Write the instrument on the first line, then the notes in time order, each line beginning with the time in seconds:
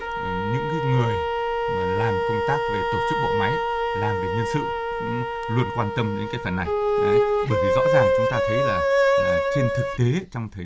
violin
0.00 A#4
6.64 G#4
7.49 C5
8.32 C#5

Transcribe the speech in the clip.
ừ, những cái người mà làm công tác về tổ chức bộ máy, làm về nhân sự cũng luôn quan tâm đến cái phần này. Đấy, bởi vì rõ ràng chúng ta thấy là là trên thực tế trong thời